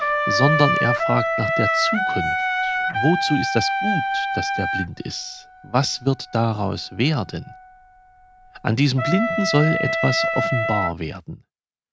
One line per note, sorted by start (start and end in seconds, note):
0.00 0.97 D5
0.99 1.95 E5
1.95 2.92 F#5
2.93 4.87 G5
4.87 8.97 F#5
8.97 10.90 E5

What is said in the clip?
sondern er fragt nach der Zukunft. Wozu ist das gut, dass der blind ist? Was wird daraus werden? An diesem Blinden soll etwas offenbar werden.